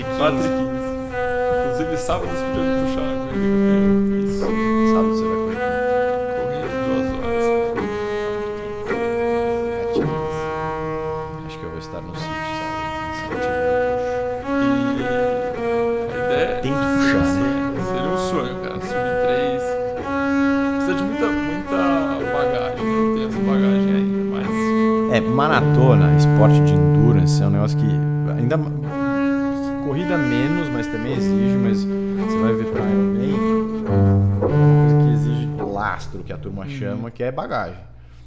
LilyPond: \new Staff \with { instrumentName = "double bass" } { \time 4/4 \tempo 4 = 54 c'4 b4 c'4 g4 | a4 b4 c'8 ais8 gis4 | ais4 dis2 dis'4 | b4 cis'8 b8 ais8 b8 cis'4 |
fis4 b4 cis'4 d'8 cis'8 | b8 a8 g4 a4 d4~ | d2 cis'4 d'4 | g4 a8 g8 a8 g,8 d4 | }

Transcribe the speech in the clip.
e 15. 4 e 15. Inclusive, sábado você podia me puxar na corrida que eu tenho isso. Sábado você vai correr quanto? Correr 2 horas pra 4 e 15. 4 e 15. 4 e 15. Acho que eu vou estar no sítio sábado, mas É. se não tiver eu puxo. E a ideia Tento seria puxar, um né? sonho. Seria um sonho, cara. Sub 3. Precisa de muita, muita bagagem. Eu não tenho essa bagagem ainda, mas. É, maratona, esporte de endurance, é um negócio que ainda corrida menos, mas também exige, mas você vai ver para Ironman, é uma coisa que exige lastro, que a turma chama, que é bagagem.